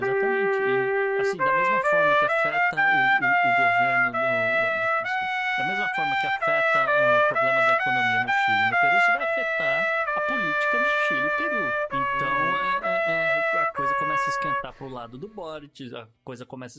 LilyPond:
\new Staff \with { instrumentName = "trumpet" } { \time 4/4 \tempo 4 = 131 g'2. c''4 | d''4 e''8 f''8 g''4 f''4~ | f''4 e''2 fis''4~ | fis''4 g''4 e''4 d''4 |
e''4 fis''4 g''4 f''4 | e''2 d''2~ | d''2 cis''2 | e''2 cis''2 | }